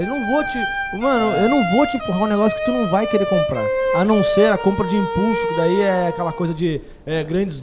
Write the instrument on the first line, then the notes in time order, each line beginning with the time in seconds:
violin
0.00 G5
1.00 F5
1.99 D#5
3.01 D5
3.55 C5
4.10 D5
4.54 A#4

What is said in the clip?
Ele não vou te. Mano, É. eu não vou te empurrar um negócio que tu não vai querer comprar. A não ser a compra de impulso, que daí é aquela coisa de é, grandes